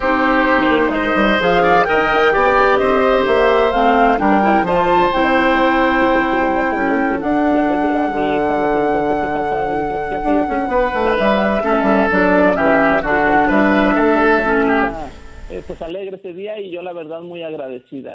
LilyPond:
<<
  \new Staff \with { instrumentName = "flute" } { \time 4/4 \tempo 4 = 129 c''2 dis''4 f''4 | g''2 dis''4 e''4 | f''4 g''4 a''4 g''4~ | g''2.~ g''8 fis''8~ |
fis''1~ | fis''1 | e''2 d''4 e''4 | fis''4 e''2. | }
  \new Staff \with { instrumentName = "oboe" } { \time 4/4 g'2 c''4. d''8 | dis''4 d''4 c''2~ | c''4 ais'4 c''2~ | c''2~ c''8 a'4.~ |
a'1~ | a'2. b'4~ | b'4 a'2 g'4 | fis'4 b'4 a'4. g'8 | }
  \new Staff \with { instrumentName = "clarinet" } { \time 4/4 dis'2. gis'4 | ais'4 g'2. | c'4 d'8 e'8 f'4 e'4~ | e'2.~ e'8 d'8~ |
d'1~ | d'1~ | d'4 cis'4 d'4 cis'4 | d'2. cis'4 | }
  \new Staff \with { instrumentName = "bassoon" } { \time 4/4 c'4. ais8 gis8 g8 f4 | dis4 b4 c'4 ais4 | a4 g4 f4 c'4~ | c'2~ c'8 cis'4 d'8~ |
d'4. d2~ d8~ | d2 d'8 cis'8 b8 a8 | g4 a8 g8 fis4 e4 | d4 g4 a2 | }
>>